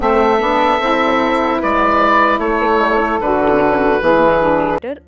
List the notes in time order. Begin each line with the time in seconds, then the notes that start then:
0.00 A3 C4 A4 E5
0.39 B3 D4
0.79 C4 E4
1.58 G#3 B4 D5
2.38 A3 A4 C#5
3.20 D3 F#4 B4
4.01 E3 E4 G#4
4.40 D4